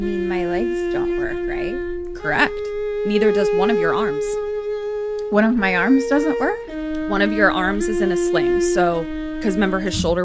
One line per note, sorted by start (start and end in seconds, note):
0.01 2.19 F4
2.19 5.53 G#4
5.58 6.68 A#4
6.68 7.79 D#4
7.79 8.90 F4
8.91 10.03 D#4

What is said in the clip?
mean, my legs don't work, right? Correct. Neither does one of your arms. One of my arms doesn't work? One of your arms is in a sling. So, because remember his shoulder